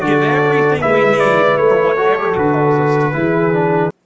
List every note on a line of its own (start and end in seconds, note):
0.00 0.78 D3
0.00 0.78 F#4
0.00 0.80 A4
0.00 0.78 D5
0.80 1.56 G#3
0.80 1.96 E4
0.80 1.95 B4
0.80 1.19 E5
1.19 1.56 D5
1.56 2.34 A3
1.56 2.34 C#5
1.95 2.16 F#4
1.95 3.12 A4
2.18 2.35 G4
2.35 3.14 D3
2.35 3.12 F#4
2.35 3.91 B4
3.12 3.91 E3
3.12 3.51 E4
3.12 3.91 G#4
3.52 3.91 D4